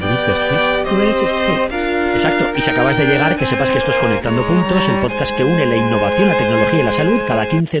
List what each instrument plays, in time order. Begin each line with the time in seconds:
0.00 cello B3, viola G4, violin D5 G5
0.84 cello C4, violin C5 D#5
1.70 cello D4, viola F4, violin A#4 F5
2.53 viola D#4, cello D#4, violin G5
2.96 cello D4
3.37 cello C4, violin C5 G#5
3.79 cello A#3
4.23 cello G#3, violin C#5 A#5
4.64 cello G3
5.07 cello G#3, violin C5 G#5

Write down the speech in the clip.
greatest. Greatest hits. Exacto. Y si acabas de llegar, que sepas que esto es Conectando Puntos, el podcast que une la innovación, la tecnología y la salud cada 15